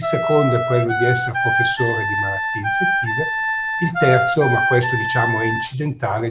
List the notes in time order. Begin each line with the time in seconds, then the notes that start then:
0.01 E5
0.87 F#5
1.33 G5
1.76 A5
2.63 G5
3.05 A5
3.93 F5
4.39 G5
4.81 A5